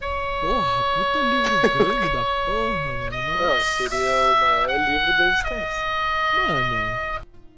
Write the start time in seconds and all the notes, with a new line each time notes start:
0.01 C#5
3.11 D#5
3.90 E5
4.68 F#5
5.44 D#5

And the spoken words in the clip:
Porra, puta livro grande da porra, mano. Nossa. Não, seria o maior livro da existência. Mano.